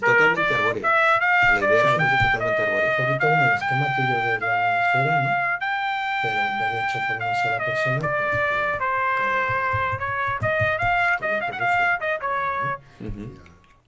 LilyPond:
\new Staff \with { instrumentName = "trumpet" } { \time 4/4 \tempo 4 = 150 ais'4 d''4 e''4 f''4 | d''4 g''4 dis''2 | f''4 g''2 f''4~ | f''2 g''2~ |
g''2 f''4 dis''4 | d''2 c''2~ | c''4 cis''4 dis''4 f''4 | dis''8 f''16 fis''16 f''4 dis''8 cis''4. | }